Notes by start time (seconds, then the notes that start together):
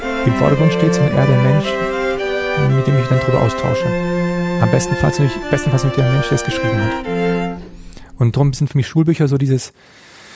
0.00 A3 C4 C5 F5
0.27 G3 E5
0.56 F3 A4 D5
1.10 G3 G4 B4
1.62 C4 C5 E5
1.91 F5
2.17 B3 D5 G5
2.69 C4 C5 E5
3.79 F3 F4 A5
4.87 F4
5.16 E4
5.41 D4 D5
5.70 C4
5.94 A#3 G5
6.49 C4 E4 C5
6.78 A#4
7.02 F3 C4 A4 F5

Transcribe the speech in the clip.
im Vordergrund steht, sondern eher der Mensch, mit dem ich mich dann drüber austausche. Am bestenfalls natürlich, bestenfalls natürlich der Mensch, der es geschrieben hat. Und darum sind für mich Schulbücher so dieses,